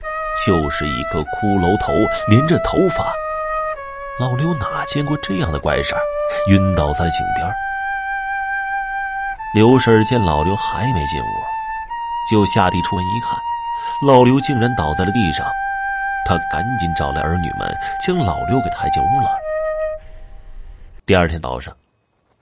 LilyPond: \new Staff \with { instrumentName = "flute" } { \time 4/4 \tempo 4 = 96 dis''4 e''4 fis''4 e''8 dis''8 | e''4 dis''4 cis''2~ | cis''4 d''2 fis''4 | g''2. a''4~ |
a''2. ais''4~ | ais''2. g''4~ | g''1~ | g''4 f''4 g''4 dis''4 | }